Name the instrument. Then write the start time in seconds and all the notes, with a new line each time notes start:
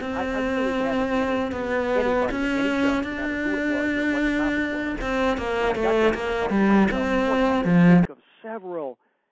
cello
0.00 C4
1.51 B3
2.31 C#4
3.03 D4
5.01 C4
5.37 A#3
5.75 A3
6.14 A#3
6.49 G3
6.91 C4
7.64 F3